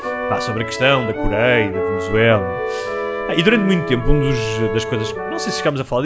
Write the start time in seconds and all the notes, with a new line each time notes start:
0.00 B3 F#4 B4 D5
0.56 C#4 E4 A4 E5
1.13 D4 F#5
1.72 A3 C#4 E5
2.26 B3 F#4 B4 D5
2.56 A3
2.84 G#3 E4
3.44 E3 G#4
3.99 A3 A4 C#5
4.85 G#3
5.12 F#3 F#4 D5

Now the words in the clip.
pá, sobre a questão da Coreia, da Venezuela. Ah, e durante muito tempo, um dos, das coisas, não sei se chegámos a falar